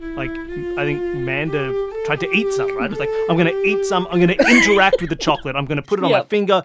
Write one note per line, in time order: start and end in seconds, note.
0.00 0.48 E4
0.48 1.45 F4
1.46 1.91 G4
1.91 2.16 A4
2.16 2.88 G4
2.91 3.36 A4
3.36 4.09 G4
4.12 4.36 F4
4.37 4.85 E4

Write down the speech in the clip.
like I think Manda tried to eat some, right? It was like, I'm going to eat some. I'm going to interact with the chocolate. I'm going to put it on my finger.